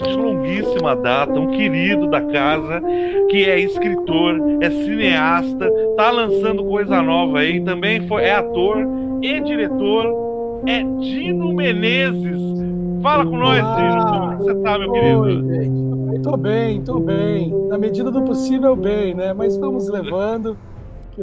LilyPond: \new Staff \with { instrumentName = "tuba" } { \time 4/4 \tempo 4 = 96 c'4 b4 c'4 d'4 | dis'8 f'8 g'4 f'8 dis'8 d'4 | c'4 a4 g4 c'4 | f4 ais4 c'4 d'8 c'8 |
ais4 c'4 f2~ | f4 e8 c8 f4 g4 | c2. e4 | g4 c'4 fis4 g4 | }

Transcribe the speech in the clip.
de longuíssima data, um querido da casa, que é escritor, é cineasta, tá lançando coisa nova aí, também foi, é ator e diretor, é Dino Menezes. Fala com nós, Olá. Dino. Como você tá, meu Oi, querido? gente. Tô bem, tô bem. Na medida do possível, bem, né? Mas vamos levando, que